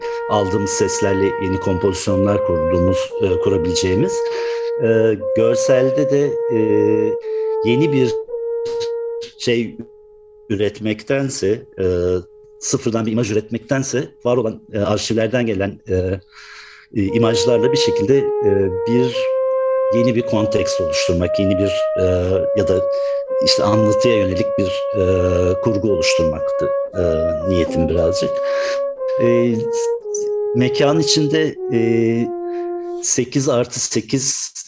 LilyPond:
\new Staff \with { instrumentName = "horn" } { \time 4/4 \tempo 4 = 58 ais'2 c''4 ais'4~ | ais'4 c''4 ais'4 a'4 | ais'4 gis'2.~ | gis'1~ |
gis'8 ais'4 gis'8 ais'8 c''4 cis''8~ | cis''8 dis''4 cis''4 c''4 cis''8~ | cis''4 c''8 cis''8 dis''8 cis''16 c'16 cis''4 | c''8 ais'8 gis'4. fis'8 f'4 | }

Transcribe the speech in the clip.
aldığımız seslerle yeni kompozisyonlar kurduğumuz e, kurabileceğimiz e, görselde de e, yeni bir şey üretmektense e, sıfırdan bir imaj üretmektense var olan e, arşivlerden gelen e, e, imajlarla bir şekilde e, bir yeni bir kontekst oluşturmak, yeni bir e, ya da işte anlatıya yönelik bir e, kurgu oluşturmaktı e, niyetim birazcık. E, mekan içinde e, 8 artı 8